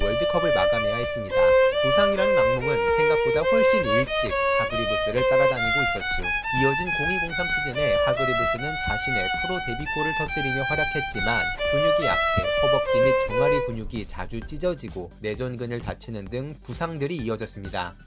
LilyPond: \new Staff \with { instrumentName = "violin" } { \time 4/4 \tempo 4 = 140 d''2. c''4 | d''4 c''4 ais'2 | c''4 cis''8 dis''8 cis''4 dis''4 | c''4 f''4 fis''8 gis''8 a''4 |
gis''4 fis''4 d''4 e''4 | fis''2. a''4 | g''2 fis''4 d''4 | e''4 d''4 c''4 b'4 | }